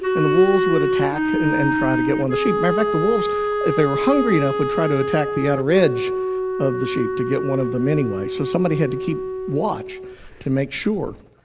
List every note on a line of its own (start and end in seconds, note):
0.00 1.11 F#4
1.11 2.24 D#4
2.27 5.64 G#4
5.64 10.17 F#4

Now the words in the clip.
And the wolves would attack and, and try to get one of the sheep. Matter of fact, the wolves, if they were hungry enough, would try to attack the outer edge of the sheep to get one of them anyway. So somebody had to keep watch to make sure. And